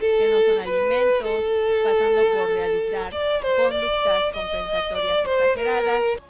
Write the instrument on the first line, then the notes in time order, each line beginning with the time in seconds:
violin
0.00 A4
0.65 B4
1.23 A4
3.11 D5
3.42 C5
3.70 D5
4.33 D#5
4.94 D5
5.25 C5
5.56 A#4